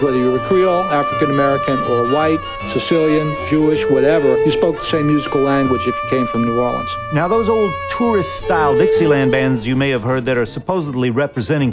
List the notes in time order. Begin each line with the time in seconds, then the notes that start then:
0.00 D5
2.39 C#5
3.59 A4
4.76 D5
7.19 C#5
8.42 A4